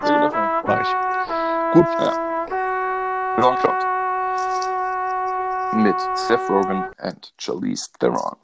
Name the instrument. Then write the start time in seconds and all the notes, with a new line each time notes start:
trombone
0.01 D4
0.32 E4
0.66 F#4
1.28 E4
2.49 F#4